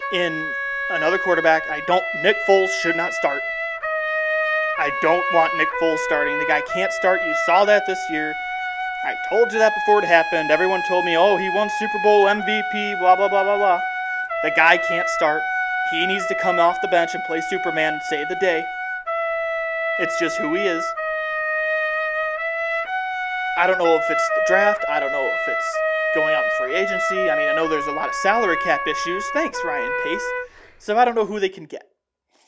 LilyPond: \new Staff \with { instrumentName = "trumpet" } { \time 4/4 \tempo 4 = 63 cis''2 e''2 | dis''4 cis''4 b'4 e''4 | fis''2 gis''2~ | gis''4 fis''2 e''4 |
fis''4 e''8 fis''2~ fis''8 | e''2 dis''4. e''8 | fis''4 e''8 dis''8 e''4 dis''4 | e''8 dis''8 cis''2 b'4 | }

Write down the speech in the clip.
in another quarterback. I don't. Nick Foles should not start. I don't want Nick Foles starting. The guy can't start. You saw that this year. I told you that before it happened. Everyone told me, oh, he won Super Bowl MVP, blah, blah, blah, blah, blah. The guy can't start. He needs to come off the bench and play Superman and save the day. It's just who he is. I don't know if it's the draft. I don't know if it's going out in free agency. I mean, I know there's a lot of salary cap issues. Thanks, Ryan Pace. So I don't know who they can get.